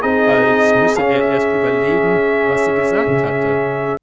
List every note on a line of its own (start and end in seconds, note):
0.00 0.96 C4
0.00 0.95 D#4
0.00 3.97 G#4
0.00 0.95 D#5
0.96 3.07 C#4
0.96 3.97 C#4
0.96 1.19 F5
1.19 3.97 E5
3.07 3.97 C#3